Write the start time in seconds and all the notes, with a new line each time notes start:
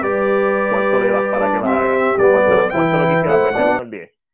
0.00 G3 G4 B4 D5
1.39 D4
1.62 C4 G4 E5
2.18 G3 B3 D5
2.44 F#3 A4
2.69 E3 E4 B4 G5
3.27 A3 C5 F#5
3.52 B3 D4 D5